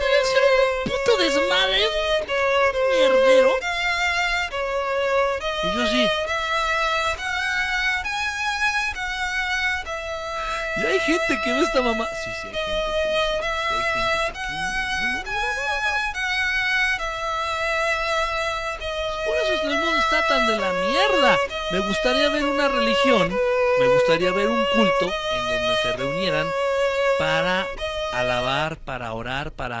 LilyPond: \new Staff \with { instrumentName = "violin" } { \time 4/4 \tempo 4 = 67 c''4 cis''4 dis''8 cis''8 c''4 | f''4 cis''4 dis''4 e''4 | fis''4 gis''4 fis''4 e''4~ | e''2 dis''4 e''4 |
fis''4 gis''4 fis''4 e''4~ | e''4 dis''4 e''4 cis''4 | dis''4 cis''4 b'4 cis''4 | dis''4 cis''2 dis''4 | }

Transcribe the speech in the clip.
hicieron un puto desmadre, un, un mierdero. Y yo así, Y hay gente que ve esta mamá. Sí, sí hay gente que lo sigue. Sí hay gente que cree. No, no, no, no, no, no. Pues por eso el mundo está tan de la mierda. Me gustaría ver una religión, me gustaría ver un culto en donde se reunieran para alabar, para orar, para